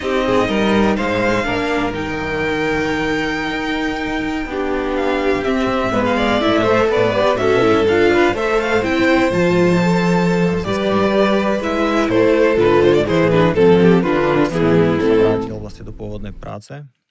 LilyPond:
<<
  \new Staff \with { instrumentName = "violin" } { \time 4/4 \tempo 4 = 124 dis''2 f''2 | g''1~ | g''2~ g''16 f''4 e''8.~ | e''8 f''8. e''4 d''4 e''8.~ |
e''16 f''4 e''8 f''8 g''4 a''8.~ | a''2 d''2 | e''4 c''4 b'8 c''16 d''16 c''8 b'8 | a'4 b'4 gis'4 a'4 | }
  \new Staff \with { instrumentName = "violin" } { \time 4/4 g'8 gis'8 ais'4 c''4 ais'4~ | ais'1~ | ais'4~ ais'16 g'2~ g'8.~ | g'16 b'8 d''4 c''8 b'4 a'8.~ |
a'8. b'8 c''2~ c''8.~ | c''2 b'2~ | b'4 a'2 gis'4 | a'8 g'8 f'4 e'2 | }
  \new Staff \with { instrumentName = "viola" } { \time 4/4 dis'2. d'4 | dis'1~ | dis'4~ dis'16 d'2 c'8.~ | c'16 b4 e'8 a'4 g'8 fis'8 e'16~ |
e'16 f'4 a'4 e'4 f'8.~ | f'16 a'4.~ a'16 g'2 | e'2 f'4 e'8 d'8 | c'4 d'4 b4 c'4 | }
  \new Staff \with { instrumentName = "cello" } { \time 4/4 c'4 g4 gis4 ais4 | dis2.~ dis16 dis'8.~ | dis'4~ dis'16 b2 c'8.~ | c'16 gis4 a4 b4 cis'8.~ |
cis'16 d'4 a4 c'4 f8.~ | f2 g2 | gis4 a4 d4 e4 | f4 d4 e4 a,4 | }
>>